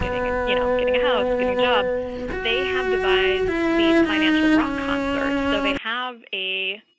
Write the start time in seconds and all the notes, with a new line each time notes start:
0.00 B3
2.32 F#4
3.47 E4
4.04 D#4
4.60 C#4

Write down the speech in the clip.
getting a, you know, getting a house, getting a job they have devised these financial rock concerts. So they have a